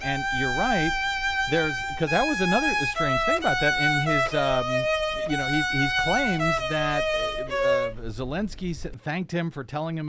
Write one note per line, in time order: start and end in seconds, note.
0.00 2.06 G5
2.06 2.94 G#5
2.95 3.39 E5
3.42 4.06 F#5
4.06 4.28 E5
4.31 5.28 D#5
5.28 6.39 F#5
6.39 6.59 E5
6.59 7.47 D#5
7.49 7.94 C#5